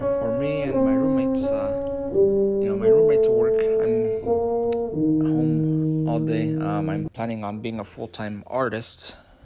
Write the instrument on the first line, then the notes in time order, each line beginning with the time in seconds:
tuba
0.00 C#4
0.71 C4
1.41 C#4
2.13 G3
2.80 A3
4.25 A#3
4.93 D#3